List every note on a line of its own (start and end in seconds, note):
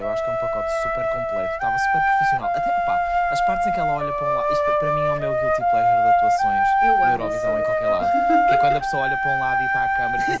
0.00 1.59 E5
1.59 2.39 G5
2.41 3.99 F5
3.99 5.19 D5
5.19 5.59 D#5
5.59 6.37 F5
6.37 7.17 G5
7.19 7.99 D#5
7.99 8.79 F5
8.79 10.38 G5